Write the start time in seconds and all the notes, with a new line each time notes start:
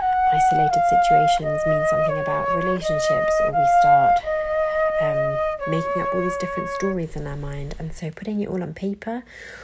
0.00 F#5
0.70 F5
1.41 D#5
2.08 C#5
2.81 D#5
3.51 F5
4.22 D#5
5.58 C#5